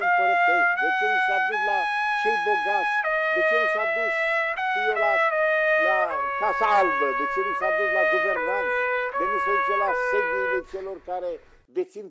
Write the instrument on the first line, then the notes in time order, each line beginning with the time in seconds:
trumpet
0.00 F5
0.76 F#5
1.52 G#5
3.03 D#5
3.78 E5
4.56 F#5
4.95 E5
5.31 D#5
6.09 C#5
7.61 D#5
8.35 B4
9.12 C#5
9.87 B4